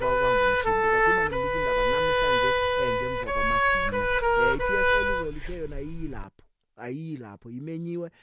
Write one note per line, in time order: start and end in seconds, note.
0.00 0.64 B4
0.64 1.29 A4
1.31 3.26 B4
3.26 3.91 C#5
3.91 4.21 B4
4.21 4.54 A#4
4.59 5.24 B4